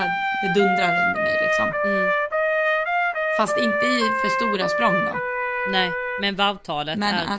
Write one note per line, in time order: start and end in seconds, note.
0.00 0.57 G5
0.58 1.14 F5
1.14 1.71 D#5
1.72 2.29 D5
2.31 2.85 D#5
2.85 3.14 F5
3.14 3.43 D#5
3.47 3.99 D5
3.99 4.57 C5
4.60 5.13 D5
5.13 6.27 B4